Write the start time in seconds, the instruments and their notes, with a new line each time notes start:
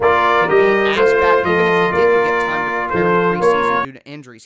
0.00 tuba A#3, trombone F4, horn A#4, trumpet D5
0.48 tuba G3, trombone G4, trumpet D#5
0.95 tuba A3, trombone F4, horn C5, trumpet C5
1.43 tuba F3, horn A4, trumpet D#5
1.92 tuba A#3, horn A#4, trumpet D5
2.89 tuba F3, horn A4, trumpet C5
3.38 tuba A#3, horn A#4, trumpet C#5